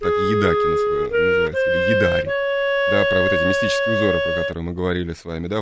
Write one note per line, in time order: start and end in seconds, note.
0.01 1.10 G#4
1.10 1.48 A#4
1.53 2.25 C5
2.25 4.53 C#5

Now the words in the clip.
Так, едаки наз- называется, или едари. Да, про вот эти мистические узоры, про которые мы говорили с вами, да?